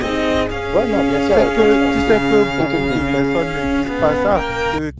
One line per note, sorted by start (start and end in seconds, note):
0.00 0.49 C4
0.00 0.49 D#4
0.00 4.34 G#4
0.00 0.48 D#5
0.49 4.79 C#4
0.49 1.93 C#4
0.49 4.34 F5
1.95 3.38 C#3
3.38 3.86 C#4
3.87 4.32 B3
4.32 4.79 A#3
4.32 4.79 A#4
4.32 4.79 G5